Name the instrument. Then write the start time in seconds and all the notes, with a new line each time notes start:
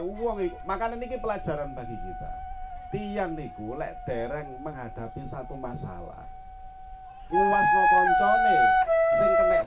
flute
0.00 F#5
7.31 G#5
8.07 F#5
8.86 E5